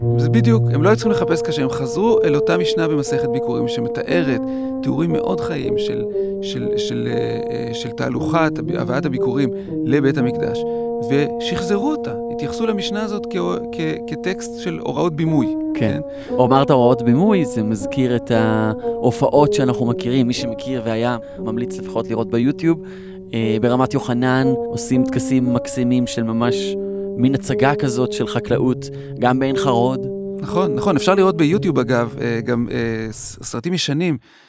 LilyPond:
\new Staff \with { instrumentName = "tuba" } { \time 4/4 \tempo 4 = 59 ais,4 ais4 a4 ais4 | c'4 ais8 gis8 g8 gis8 ais4 | dis8 f8 g8 dis8 ais2~ | ais2. dis'8 cis'8 |
b8 ais8 b8 cis'8 b8 ais8 gis8 fis8 | cis'4 fis2 gis4 | ais8 c'8 cis'4 g4 gis4 | cis4 g4 gis4 cis4 | }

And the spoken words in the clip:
זה בדיוק, הם לא היו צריכים לחפש קשה, הם חזרו אל אותה משנה במסכת ביקורים שמתארת תיאורים מאוד חיים של, של, של, של, אה, של תהלוכת הבאת הביקורים לבית המקדש. ושחזרו אותה, התייחסו למשנה הזאת כ- כ- כטקסט של הוראות בימוי. כן. כן. אמרת הוראות בימוי, זה מזכיר את ההופעות שאנחנו מכירים, מי שמכיר והיה ממליץ לפחות לראות ביוטיוב. אה, ברמת יוחנן עושים טקסים מקסימים של ממש מין הצגה כזאת של חקלאות, גם בעין חרוד. נכון, נכון, אפשר לראות ביוטיוב אגב, אה, גם אה, סרטים ישנים